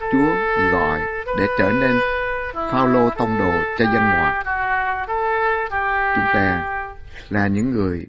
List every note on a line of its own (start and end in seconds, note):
0.00 1.26 A4
1.26 2.53 B4
2.54 3.15 E4
3.15 3.79 A4
3.82 4.44 G4
4.44 5.07 F#4
5.07 5.70 A4
5.70 6.97 G4